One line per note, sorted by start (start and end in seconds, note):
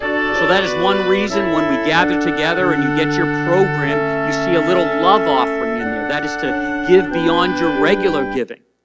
0.00 0.33 D4
0.00 1.29 F#4
0.00 0.64 A4
0.00 1.28 D5
0.34 0.66 C#4
0.64 1.28 B3
0.64 1.29 B4
1.28 1.92 C#4
1.28 1.91 E4
1.28 7.11 A4
1.28 1.93 E5
1.91 3.84 D4
1.91 2.58 D4
1.91 3.87 F#5
2.58 3.86 D3
3.85 5.79 A3
3.85 5.78 C#4
3.85 5.78 E5
5.78 8.37 D4
5.78 6.45 D4
5.78 7.07 F#5
6.45 7.09 C#4
7.09 7.73 B3
7.09 8.37 B4
7.09 8.37 G5
7.73 8.37 G3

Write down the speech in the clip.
So that is one reason when we gather together and you get your program, you see a little love offering in there. That is to give beyond your regular giving.